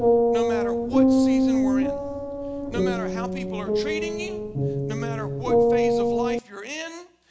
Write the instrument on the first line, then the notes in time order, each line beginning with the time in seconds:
tuba
0.00 A#3
0.92 C4
1.81 C#4
2.76 F#3
3.66 G#3
4.55 C#3
5.48 A#3